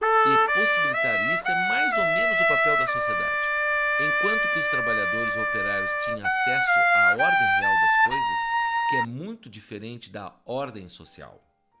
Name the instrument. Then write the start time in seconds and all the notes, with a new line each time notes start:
trumpet
0.01 A4
0.47 D5
0.93 E5
1.44 F#5
1.92 E5
2.86 D5
6.23 F#5
6.67 F5
7.18 G5
7.61 A5
8.10 A#5